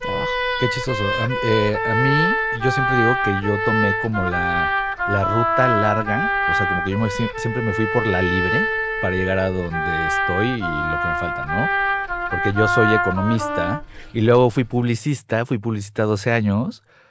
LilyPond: \new Staff \with { instrumentName = "oboe" } { \time 4/4 \tempo 4 = 139 b'2 c''4 b'4 | a'2 g'2 | a'4. f'8 g'4. f'8 | e'2 g'2 |
b'4 a'2.~ | a'2~ a'8 g'4.~ | g'8 f'2 g'4. | f'8 g'8 f'4. dis'8 d'4 | }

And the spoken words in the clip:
trabajo. Qué chistoso. A, eh, a mí, yo siempre digo que yo tomé como la, la ruta larga, o sea, como que yo me- siempre me fui por la libre para llegar a donde estoy y lo que me falta, ¿no? Porque yo soy economista y luego fui publicista, fui publicista 12 años